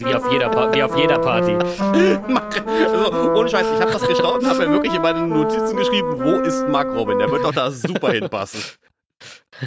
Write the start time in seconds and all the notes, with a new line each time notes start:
0.03 C4
0.21 B3
0.44 A3
0.88 E3
1.30 F3
1.78 G3
2.21 G#3
2.64 A3
3.10 E3
3.51 A3
3.98 B3
4.41 C4
4.64 D4
4.84 E4
5.28 A3
5.72 B3
6.17 C4
7.04 B3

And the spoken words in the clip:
Wie auf jeder, pa wie auf jeder Party. also, ohne Scheiß, ich habe das geschaut und habe mir wirklich in meine Notizen geschrieben, wo ist Mark Robin? Der wird doch da super hinpassen.